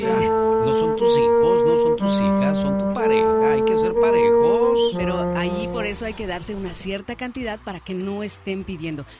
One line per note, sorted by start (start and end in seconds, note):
0.00 0.98 A3
0.98 1.97 A#3
1.99 2.96 G3
2.96 3.93 A3
3.93 4.91 A#3
4.91 5.89 F3